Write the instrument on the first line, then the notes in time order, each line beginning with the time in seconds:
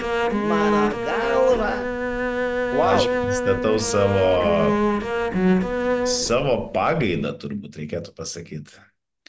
cello
0.00 A#3
0.30 G#3
0.91 A#3
1.56 B3
3.79 A#3
4.43 G#3
5.01 A#3
5.34 F#3
5.61 B3